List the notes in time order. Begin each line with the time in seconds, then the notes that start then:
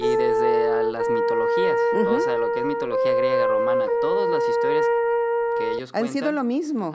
0.00 A4
0.96 A#4
2.90 C5
3.87 A#4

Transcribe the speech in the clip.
Y desde las mitologías, o sea, lo que es mitología griega, romana, todas las historias que ellos han sido lo mismo.